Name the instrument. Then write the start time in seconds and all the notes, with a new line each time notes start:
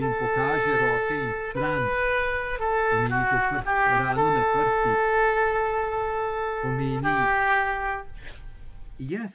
oboe
0.00 A4
1.55 B4
2.59 A4
3.09 F#4
3.65 G4
4.15 A4
7.02 G4